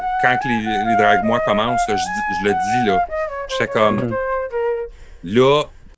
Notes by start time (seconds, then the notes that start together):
0.00 F#5
0.40 G#5
0.64 F#5
0.84 F5
1.22 D#5
1.65 F5
1.86 F#5
2.05 G#5
2.46 F#5
2.86 F5
3.08 D#5
3.28 C#5
3.49 C5
3.66 C#5
4.10 C5
4.50 A#4